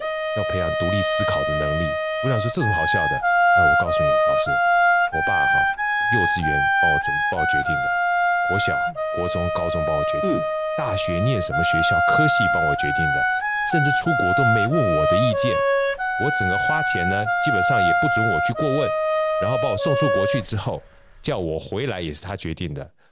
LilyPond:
\new Staff \with { instrumentName = "clarinet" } { \time 4/4 \tempo 4 = 94 dis''1 | gis''4 f''4 dis''4 f''4 | g''4 gis''4 g''4 gis''8 fis''8 | f''2 dis''2~ |
dis''2 f''2 | fis''4 gis''8 fis''8 f''4 dis''4 | cis''4 fis''2 f''4~ | f''4 dis''2 cis''4 | }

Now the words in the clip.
要培养独立思考的能力。古典老师说这有什么好笑的？啊，我告诉你，老师。我爸哈，幼稚园帮我准帮我决定的，国小、国中、高中帮我决定的，大学念什么学校科系帮我决定的，甚至出国都没问我的意见。我整个花钱呢，基本上也不准我去过问，然后把我送出国去之后，叫我回来也是他决定的。